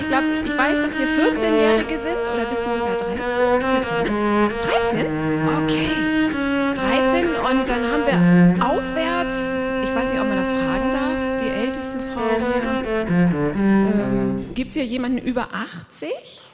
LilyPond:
\new Staff \with { instrumentName = "cello" } { \time 4/4 \tempo 4 = 133 dis'4 d'4 dis'4 a4 | ais2. b4 | c'8 ais8 gis4 ais4 dis4~ | dis4 dis'4 cis'4 c'4 |
ais8 c'8 ais4 f4 c'4~ | c'1~ | c'2. a8 b8 | c'8 a8 f8 d8 g4 c4 | }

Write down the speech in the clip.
Ich glaube, ich weiß, dass hier 14-Jährige sind. Oder bist du sogar 13? 14, ne? 13? Okay. 13 und dann haben wir aufwärts, ich weiß nicht, ob man das fragen darf, die älteste Frau hier. Ähm, Gibt es hier jemanden über 80?